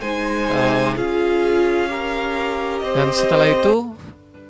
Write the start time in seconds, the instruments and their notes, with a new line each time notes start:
0.00 cello G#3, viola D#4, violin C5 G#5
0.95 cello C#4, viola F4, violin G#4 F5
1.88 viola G4, violin A#4
2.78 cello C4, violin C5 D#5